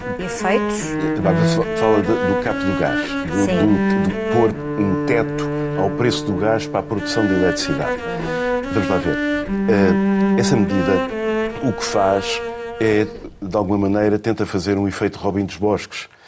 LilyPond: \new Staff \with { instrumentName = "cello" } { \time 4/4 \tempo 4 = 146 b8 ais8 gis4 dis4 e4 | a4 b4 cis'4 d'8 cis'8 | b8 a8 g4 a4 d4~ | d1~ |
d4 d'4. cis'8 b8 ais8 | b4 cis'4 d'4 g4~ | g2 c'4 a4 | ais1 | }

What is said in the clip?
efeitos? A Bárbara fala do capo do gás, do, do, do, pôr um teto ao preço do gás para a produção de eletricidade. Uhum. Vamos lá ver. Eh, essa medida o que faz é, de alguma maneira, tenta fazer um efeito Robin dos Bosques,